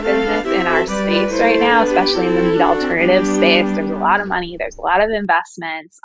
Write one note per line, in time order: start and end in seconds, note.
0.00 0.23 A3
0.00 0.25 C4
0.00 0.42 A4
0.00 0.45 F5
0.24 0.45 B3
0.24 0.45 D4
0.43 0.87 C4
0.43 0.66 E4
0.43 0.64 G4
0.43 0.87 E5
0.66 0.87 F#4
0.66 0.86 A4
0.86 1.28 G3
0.86 1.07 G4
0.86 1.49 B4
0.86 1.30 D5
1.07 1.28 F4
1.28 1.70 A3
1.28 1.69 E4
1.28 1.72 C5
1.49 1.88 A4
1.69 2.12 B3
1.69 2.11 D4
1.69 2.13 B4
1.88 2.30 G4
2.13 2.54 C4
2.13 2.55 E4
2.13 2.96 A4
2.35 2.45 F#4
2.45 2.55 E4
2.54 2.96 D4
2.54 2.78 D4
2.54 2.97 F#4
2.78 2.96 C4
2.96 4.25 G3
2.96 4.22 B3
2.96 4.23 D4
2.96 4.22 G4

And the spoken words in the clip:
business in our space right now, especially in the meat alternative space. There's a lot of money, there's a lot of investments.